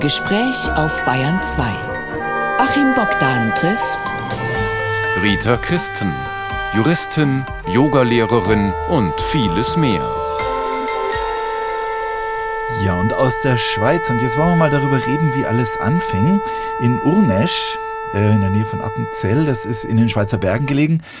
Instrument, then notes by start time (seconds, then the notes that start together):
oboe
0.00 F#4
2.18 G4
4.36 A4
5.45 G4
7.64 A4